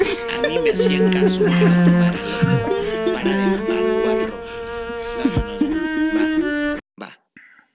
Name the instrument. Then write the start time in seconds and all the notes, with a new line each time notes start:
cello
0.02 A#3
0.72 F#3
1.41 F3
2.12 A#3
2.84 A3
3.22 G3
3.57 A3
4.29 A#3
5.73 D#4
6.41 D4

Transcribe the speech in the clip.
A mí me hacían caso aunque no tomara, loco. Para de mamar, guarro. No, no, no, no, no. Va, va.